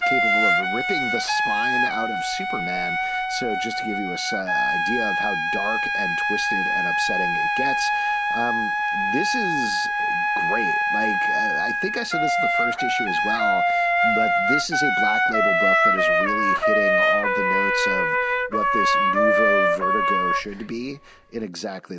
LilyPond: \new Staff \with { instrumentName = "trumpet" } { \time 4/4 \tempo 4 = 94 f''4 fis''4 gis''4 fis''4~ | fis''2. gis''4~ | gis''1~ | gis''1~ |
gis''2. f''4 | fis''8 gis''8 f''2 fis''4 | e''4 dis''8 cis''8 dis''4 b'4~ | b'4 cis''4 d''4 cis''4 | }